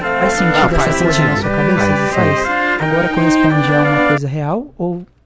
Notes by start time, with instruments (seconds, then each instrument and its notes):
0.00 cello A3 C4, trumpet A4 F5
0.35 cello B3 D4
0.68 cello C4 E4, trumpet G4 E5
1.04 cello F4, trumpet A4
1.39 cello G3 G4, trumpet B4 D5
2.10 cello C4, trumpet C5 D#5
2.44 cello D4 F4, trumpet F5
2.78 cello D#4, trumpet A#4 G5
3.16 trumpet C5
3.49 cello B3 D4, trumpet D5
3.84 trumpet F5